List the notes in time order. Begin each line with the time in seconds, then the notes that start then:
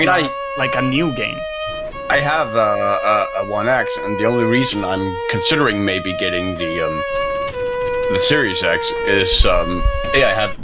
0.00 C#5
0.94 D#5
1.92 C#5
3.78 B4
4.73 A#4
5.68 D#5
6.59 C#5
7.52 B4
8.44 A#4
9.41 C#5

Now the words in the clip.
mean, not I- like a new game. I have uh, a, a One X, and the only reason I'm considering maybe getting the um, the Series X is um, a I have